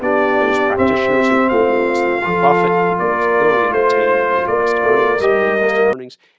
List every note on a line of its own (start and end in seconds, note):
0.00 0.74 B3
0.00 0.74 D4
0.00 1.50 G4
0.00 0.76 D5
0.74 2.21 C4
0.74 1.51 C4
0.74 1.49 E5
1.49 2.25 A3
1.49 2.25 F4
1.49 2.97 F5
2.21 2.99 F3
2.21 5.17 F4
2.21 2.98 A4
2.98 3.71 A#3
2.98 3.72 A#4
2.98 3.72 D5
3.71 4.45 A3
3.71 4.46 C5
3.71 4.48 C5
4.47 4.83 A#3
4.47 5.93 A#4
4.47 5.20 D5
4.83 5.19 A3
5.19 5.93 G3
5.19 5.58 G4
5.19 5.93 D#5
5.60 5.93 A#3